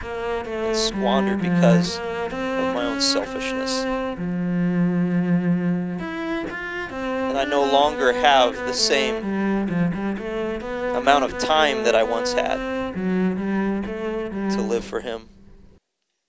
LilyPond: \new Staff \with { instrumentName = "cello" } { \time 4/4 \tempo 4 = 130 ais4 a4 g4 f4 | ais4 c'4 cis'4 c'4~ | c'4 f2.~ | f4 e'4 f'4 c'4 |
d'8 c'8 b4 c'8 b8 a4 | g4 f8 g8 a4 b4 | c'8 b8 a4 b4 c'4 | fis4 g4 a4 g4 | }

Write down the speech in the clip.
and squandered because of my own selfishness. And I no longer have the same amount of time that I once had to live for Him.